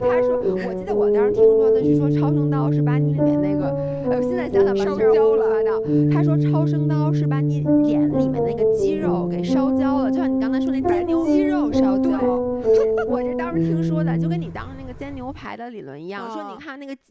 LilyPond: \new Staff \with { instrumentName = "tuba" } { \time 4/4 \tempo 4 = 133 b4 fis4 gis4 a4 | d2. d'4 | cis'4 b4 g4 a4~ | a4 d2.~ |
d4 d'4 c'8 ais8 a8 g8 | f4 c'2. | f'8 e'8 d'4 c'4 b4 | a4 b4 e2 | }